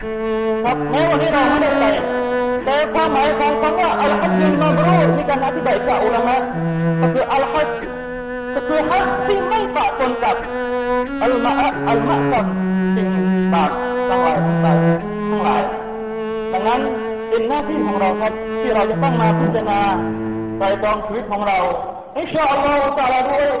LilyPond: \new Staff \with { instrumentName = "cello" } { \time 4/4 \tempo 4 = 92 a4 d4 d'8 cis'8 b4 | a2 gis8 fis8 e4 | b2 e4 ais4 | b2. ais4 |
b4 cis'4 cis4 fis4~ | fis4 b4 e4 gis4 | a2. gis4 | a4 e4 a,2 | }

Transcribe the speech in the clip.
ครับแม้วันนี้เราไม่ได้ใส่แต่ความหมายของคำว่าอัลฮัจจุลมาบรูมีการอธิบายจากอุลามะก็คืออัลฮัจก็คือฮัจที่ไม่ปะปนกับอัลมาอัลมะซันสิ่งบาปทั้งหลายทั้งหลายทั้งหลายดังนั้นเป็นหน้าที่ของเราครับที่เราจะต้องมาพิจารณาใจตรองชีวิตของเราอินชาอัลลอฮฺตาลาด้วย